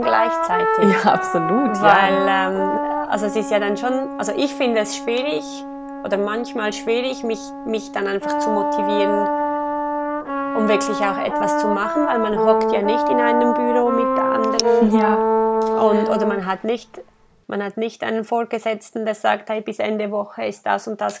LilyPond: \new Staff \with { instrumentName = "trombone" } { \time 4/4 \tempo 4 = 117 e'4 a'4 fis'2 | cis'4 d'4 cis'2~ | cis'1~ | cis'1 |
d'1 | cis'2 d'4 e'4 | a4 d'2 c'4~ | c'8 ais8 a2. | }